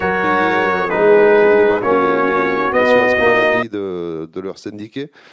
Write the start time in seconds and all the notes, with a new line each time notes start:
0.00 F#3 F#4 A#4 C#5
0.89 G#3 D#4 G#4 B4
1.81 A#3 C#4 F#4 C#5
2.71 B3 D#5
3.18 A#3 D#4